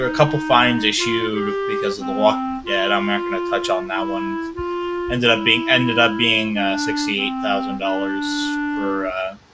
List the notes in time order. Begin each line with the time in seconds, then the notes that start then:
0.01 D#4
0.97 F4
1.32 G4
1.97 C4
2.63 F4
3.90 E4
4.53 F4
5.24 E4
6.53 D4
7.15 C4
7.81 D4